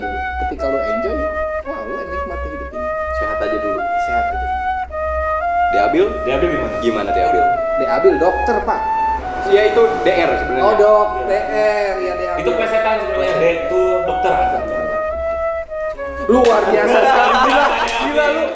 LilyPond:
\new Staff \with { instrumentName = "flute" } { \time 4/4 \tempo 4 = 111 fis''4 e''4 dis''4 cis''4~ | cis''4 dis''2 f''4 | fis''4 dis''4 f''4 dis''4~ | dis''4 f''4 e''4 gis''4 |
a''4 fis''2.~ | fis''2 dis''4 e''4 | dis''4 e''4 fis''4 dis''4 | e''4 dis''8 cis''4. b'4 | }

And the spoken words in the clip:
dulu. Ketika lu enjoy, wah lu nikmati hidup ini. Sehat aja dulu. Sehat aja. Diambil Diambil gimana? gimana diambil? Diambil dokter, Pak. Ya itu DR sebenarnya. Oh, dok, DR ya diambil. Itu plesetan sebenarnya. D itu dokter. Cuman Luar biasa sekali. Gila, gila lu,